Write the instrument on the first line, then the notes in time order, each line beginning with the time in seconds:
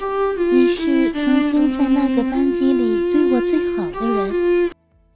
viola
0.00 G4
0.36 F4
0.78 E4
1.13 D4
1.55 C4
2.34 F4
3.93 G4
4.30 F4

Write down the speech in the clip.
你是曾经在那个班级里对我最好的人。